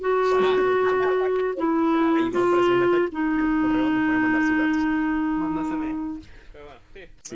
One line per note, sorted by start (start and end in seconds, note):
0.00 1.54 F#4
1.57 2.31 E4
2.31 3.08 F4
3.11 6.19 D#4